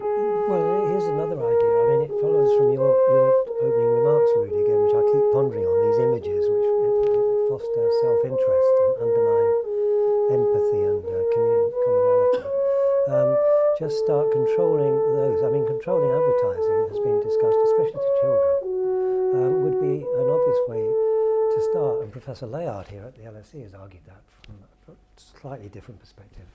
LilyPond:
\new Staff \with { instrumentName = "horn" } { \time 4/4 \tempo 4 = 87 gis'2 ais'4 gis'4 | c''4 ais'4. gis'4. | ais'4 gis'2 ais'4 | c''4 ais'4 gis'2 |
ais'4 b'4 cis''4 d''4 | a'2. b'4 | a'8 gis'8 a'4 cis''4 fis'4~ | fis'4 b'4 a'2 | }